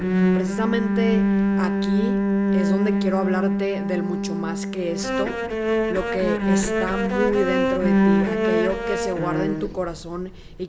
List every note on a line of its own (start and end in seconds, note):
0.00 0.46 F#3
0.46 5.03 G3
5.03 5.26 C4
5.28 5.49 A#3
5.49 5.95 A3
5.96 6.19 A#3
6.20 6.40 G#3
6.40 6.63 G3
6.65 6.88 A3
6.89 7.10 A#3
7.10 7.33 B3
7.34 7.79 C4
7.80 8.25 G3
8.25 8.70 A3
8.70 9.16 A#3
9.18 9.64 D#3